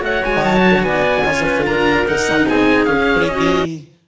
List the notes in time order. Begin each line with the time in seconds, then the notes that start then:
0.00 A3 F#4 C#5 F#5
0.24 G#3 G#5
0.44 F#3 A5
0.83 B3 D5 G#5
1.24 C#4 F4 C#5
1.44 B4
1.65 D4 A#4 A#5
2.06 D#4 F#5
2.47 C4 G#4 G#5
2.84 C#4 F5
3.27 F#4 D#5